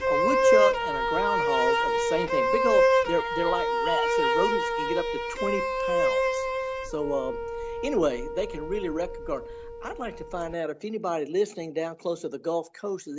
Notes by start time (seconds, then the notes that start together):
0.00 C5
0.73 A#4
2.28 C5
3.04 A#4
5.36 C5
6.89 A#4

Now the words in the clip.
A woodchuck and a groundhog are the same thing. Big old. They're they're like rats. They're rodents that can get up to twenty pounds. So uh, anyway, they can really wreck a garden. I'd like to find out if anybody listening down close to the Gulf Coast has